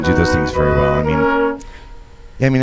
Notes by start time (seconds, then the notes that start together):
0.00 B2 D#4 F#4 B4
0.50 B3 F#4 B4 D#5
1.03 A#3 C#4 A#4 C#5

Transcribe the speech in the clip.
do those things very well. I mean, yeah, I mean,